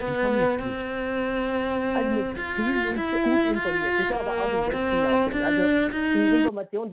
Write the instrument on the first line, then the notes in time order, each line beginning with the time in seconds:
cello
0.00 B3
0.59 C4
2.36 F4
2.96 E4
3.54 F4
4.12 A#3
4.72 C4
5.32 D4
5.91 D#4